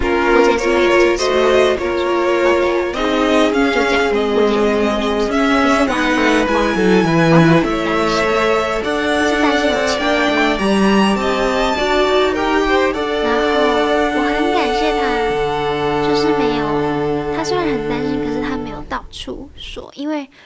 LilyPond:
<<
  \new Staff \with { instrumentName = "violin" } { \time 4/4 \tempo 4 = 102 ais'4 cis''4 dis''4 cis''4~ | cis''4 dis''4 f''4 dis''4~ | dis''4 e''4 fis''4 gis''4~ | gis''4 e''2 fis''4~ |
fis''4 g''4 ais''4 a''4~ | a''4 g''4 fis''2~ | fis''1~ | fis''1 | }
  \new Staff \with { instrumentName = "violin" } { \time 4/4 f'4 ais'4 c''4 ais'4~ | ais'4 gis'2.~ | gis'2 b'4. a'8 | b'4 cis''2 d''4~ |
d''2. dis''4 | d''4 ais'8 c''8 d''2 | a'1~ | a'1 | }
  \new Staff \with { instrumentName = "viola" } { \time 4/4 cis'4 f'4 fis'4 f'4~ | f'4 dis'4 cis'4 c'4~ | c'4 cis'4 dis'4 e'4~ | e'2 a'2~ |
a'4 d'4 g'2 | fis'4 g'4 a'2 | d'1~ | d'1 | }
  \new Staff \with { instrumentName = "cello" } { \time 4/4 ais2 a4 ais4~ | ais4 c'4 cis'4 gis4~ | gis4 cis'4 b8 a8 gis8 fis8 | e4 a2 d'4~ |
d'8 c'8 ais8 a8 g4 c'4 | d'8 dis'4. d'2~ | d'2 d2~ | d1 | }
>>